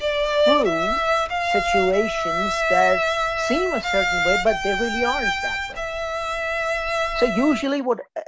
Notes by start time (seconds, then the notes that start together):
0.00 D5
0.64 E5
1.29 F5
1.92 E5
3.83 F5
4.46 G5
5.76 E5